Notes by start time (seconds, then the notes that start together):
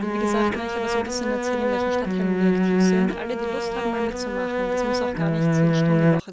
0.00 G#3
0.55 A#3
1.05 B3
2.05 F#3
3.10 A#3
4.11 B3
5.17 E3